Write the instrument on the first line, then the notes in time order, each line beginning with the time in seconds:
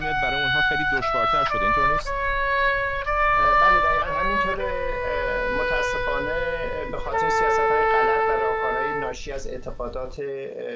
oboe
0.00 F#5
1.01 E5
1.49 D5
2.05 C#5
3.05 D5
4.05 C#5
4.58 B4
7.11 A4